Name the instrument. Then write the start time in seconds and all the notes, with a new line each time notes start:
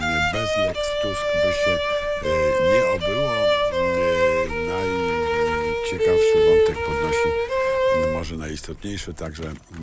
violin
0.00 F5
0.32 D#5
0.74 D5
2.23 C5
3.00 D5
3.71 C5
4.48 A#4
5.98 A4
6.74 A#4
7.48 C5